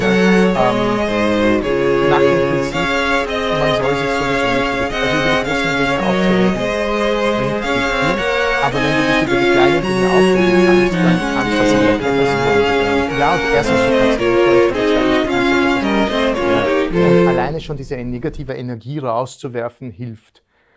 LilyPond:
<<
  \new Staff \with { instrumentName = "violin" } { \time 4/4 \tempo 4 = 110 fis''4 dis''2 cis''4~ | cis''4 f''4 dis''4 f''4~ | f''4 fis''4 f''4 dis''4~ | dis''2 f''4 fis''4 |
gis''4 f''4 ais''4 gis''4 | fis''2 f''2 | fis''4 f''8 dis''8 cis''4 dis''4 | f''4 dis''4 cis''4 c''4 | }
  \new Staff \with { instrumentName = "violin" } { \time 4/4 cis''2 c''4 gis'4~ | gis'4 cis''4 dis''4 cis''4~ | cis''4 dis''4 cis''2 | c''2 cis''2 |
dis''4 cis''2.~ | cis''4 c''4 gis'2 | ais'4 c''4 ais'4 gis'8 fis'8 | f'4 ais'8 c''8 f'8 g'8 a'4 | }
  \new Staff \with { instrumentName = "viola" } { \time 4/4 a'4 gis'4. fis'8 f'4~ | f'4 gis'2.~ | gis'2. ais'4 | gis'2. ais'4 |
dis'4 f'4 fis'4 f'4 | dis'8 cis'8 dis'4 cis'2~ | cis'4 c'4 f'4 dis'4 | cis'4. c'8 cis'8 dis'8 f'4 | }
  \new Staff \with { instrumentName = "cello" } { \time 4/4 fis4 gis4 gis,4 cis4~ | cis4 cis'4 c'4 cis'4~ | cis'4 c'4 cis'4 fis4 | gis2 cis'8 c'8 ais4 |
c'4 cis'4 fis2 | f8 gis4. cis4 cis'4 | ais4 a4 ais4 c'4 | cis'4 g8 a8 ais4 f4 | }
>>